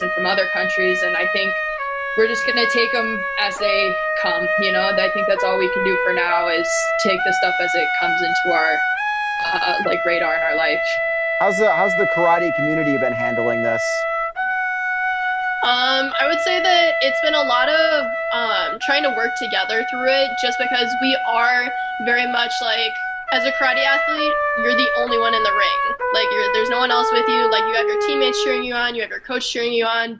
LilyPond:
\new Staff \with { instrumentName = "trumpet" } { \time 4/4 \tempo 4 = 67 dis''2 cis''2 | dis''2 b'4 e''4 | fis''2 gis''4 e''4~ | e''1 |
fis''2 e''2~ | e''4 fis''2.~ | fis''2 e''4 d''4 | cis''4 b'4 a'4 gis'4 | }